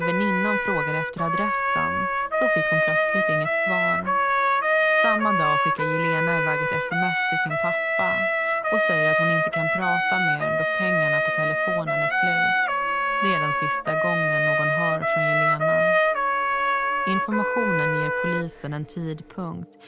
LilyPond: \new Staff \with { instrumentName = "trumpet" } { \time 4/4 \tempo 4 = 104 b'2 cis''2 | dis''2 e''4 cis''4 | dis''4 cis''4 b'2 | fis''4 e''2 dis''4~ |
dis''8 e''8 fis''4 dis''2~ | dis''8 e''8 fis''4 cis''2 | dis''2 e''4 dis''4 | cis''2 b'2 | }